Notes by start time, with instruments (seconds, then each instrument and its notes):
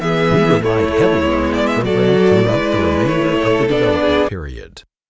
0.00 cello E3, viola B3, violin G#4 E5
0.61 viola A3, cello A3, violin E4 C#5
1.22 cello G#3, viola B3
1.53 violin D5
1.67 violin E5
1.82 cello F#3, viola F#4, violin A4 D5
2.45 cello G#3, viola E4, violin B4
3.06 cello A3, violin C#5
3.38 violin A4
3.69 cello B3, viola D4, violin D5
4.00 violin G#4